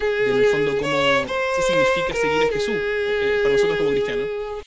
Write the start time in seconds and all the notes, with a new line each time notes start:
0.00 G#4
0.82 C#5
1.27 C5
2.12 A#4
2.51 G#4